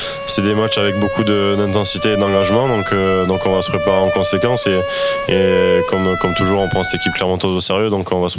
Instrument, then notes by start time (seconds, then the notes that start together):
violin
0.01 C#5
1.96 D5
2.64 E5
3.31 D5
4.62 C#5
5.27 B4
5.91 E5
6.59 F#5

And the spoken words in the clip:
c'est des matchs avec beaucoup de- d'intensité et d'engagement, donc, donc on va se préparer en conséquence. Et, et comme, comme toujours, on prend cette équipe clermontoise au sérieux, donc on va se